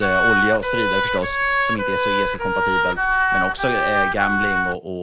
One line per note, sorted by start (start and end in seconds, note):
0.00 0.58 F#4
0.62 1.21 B4
1.21 1.78 C#5
1.78 2.37 B4
2.39 2.95 A#4
2.95 3.55 F#4
3.57 4.16 G4
4.16 4.75 F#4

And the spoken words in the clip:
Eh, olja och så vidare förstås, som inte är så ESG-kompatibelt, men också eh, gambling och,